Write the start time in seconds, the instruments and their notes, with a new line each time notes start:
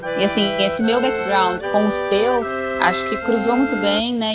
0.00 bassoon E3, clarinet B4 D5, trumpet G5
0.40 clarinet E5
0.79 bassoon A3, clarinet A4 C5, trumpet F#5
1.59 bassoon B3, clarinet G4 D5, trumpet G5
2.41 bassoon C4, clarinet C5, trumpet E5
3.21 bassoon A3, clarinet C4, trumpet F5
3.63 clarinet D4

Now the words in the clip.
E assim, esse meu background com o seu acho que cruzou muito bem, né?